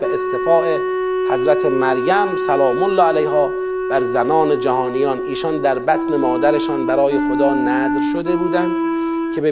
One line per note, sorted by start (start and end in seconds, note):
0.00 5.88 F#4
5.89 7.06 E4
7.06 8.21 D4
8.21 9.39 E4